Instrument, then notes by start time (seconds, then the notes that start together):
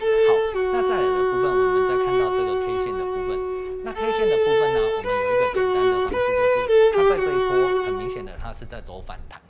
violin
0.00 A4
0.53 F#4
3.94 A4
5.04 B4
5.54 F#4
6.12 B4
6.67 A4
6.93 G4
7.18 F#4